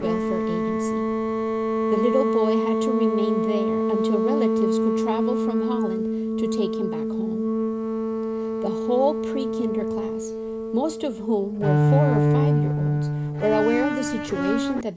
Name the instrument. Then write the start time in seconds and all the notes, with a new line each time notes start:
double bass
0.00 A3
11.62 D3
13.40 D4
14.31 C#4